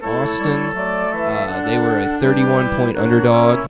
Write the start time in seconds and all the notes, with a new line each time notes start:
0.00 A3 E4 A4 C#5
0.37 G3
0.73 F#3 A3 D5
1.11 E3 E5
1.47 D3 D4 F#5
2.19 G3 G4 B4
2.60 E4
2.93 A#3 D4 F#4 C#5
3.29 C#4 E4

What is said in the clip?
Austin. Uh, they were a 31 point underdog.